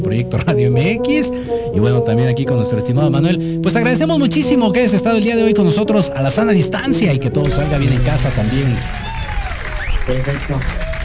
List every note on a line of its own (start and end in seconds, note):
0.00 0.46 F#3
0.46 0.71 G#3
0.73 0.96 A#3
0.96 1.45 B3
1.48 1.72 A#3
1.73 1.93 G#3
1.93 2.42 A#3
2.45 2.94 B3
2.96 4.41 E3
4.41 5.35 B3
5.35 5.84 G#3
5.85 6.33 C#4
6.34 6.57 G#3
6.57 6.81 F#3
6.86 7.05 E3
7.05 7.29 C#3
7.32 7.80 F#3
7.81 8.79 B2